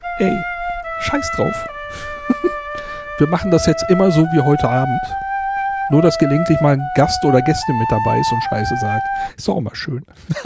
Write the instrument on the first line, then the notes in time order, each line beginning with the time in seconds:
flute
0.02 F5
0.83 E5
1.67 D5
3.39 E5
4.23 F#5
5.08 G5
5.90 E5
6.76 F#5
7.61 A5
8.44 G5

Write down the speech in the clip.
ey, scheiß drauf wir machen das jetzt immer so wie heute Abend. Nur, dass gelegentlich mal ein Gast oder Gäste mit dabei ist und Scheiße sagt. Ist doch auch mal schön.